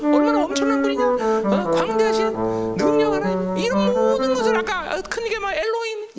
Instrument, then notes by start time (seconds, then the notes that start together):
bassoon
0.00 D4
0.49 C#4
0.95 B3
1.18 A3
1.42 G3
1.63 E3
1.86 A3
2.32 A2
2.77 D3
3.22 F#3
3.71 G3
3.93 A3
4.17 C4
4.38 A3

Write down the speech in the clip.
얼마나 엄청난 분이냐, 어? 광대하신 능력 하나님 이런 모든 것을 아까 큰게 막 엘로임,